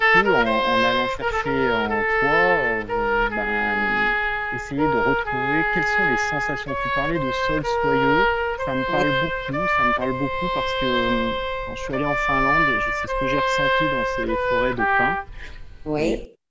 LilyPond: \new Staff \with { instrumentName = "oboe" } { \time 4/4 \tempo 4 = 126 a'8 ais'8 c''4. ais'16 a'16 ais'4 | a'2 ais'4 gis'4~ | gis'2 ais'4 gis'4~ | gis'2 cis''4 c''4 |
ais'2 c''2 | d''4 c''2.~ | c''4 d''2~ d''8 c''8~ | c''2 b'4 g'4 | }